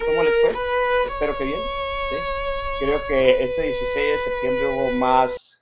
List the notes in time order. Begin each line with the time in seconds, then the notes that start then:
0.00 A#4
0.54 B4
1.08 C#5
3.23 B4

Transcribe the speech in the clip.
¿Cómo les fue? Espero que bien, sí. Creo que este 16 de septiembre hubo más